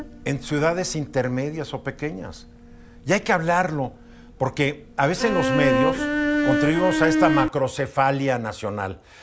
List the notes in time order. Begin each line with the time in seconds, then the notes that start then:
0.00 A#3
5.20 C4
5.97 D4
6.73 D#4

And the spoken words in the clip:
en ciudades intermedias o pequeñas. Y hay que hablarlo, porque a veces en los medios contribuimos a esta macrocefalia nacional.